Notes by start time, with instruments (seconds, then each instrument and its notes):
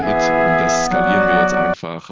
0.00 bassoon E3, clarinet B3, oboe G#4, flute E5
0.88 bassoon F#3, oboe F#4, flute D5